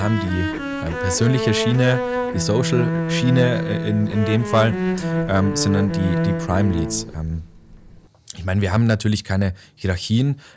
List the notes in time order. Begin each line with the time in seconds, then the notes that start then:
0.00 E4
0.27 D#4
0.57 C#4
0.91 B3
1.17 A3
1.74 B3
2.33 E3
4.14 A3
4.39 G#3
4.70 F#3
5.00 E3
5.30 D3
5.88 E3
6.48 A2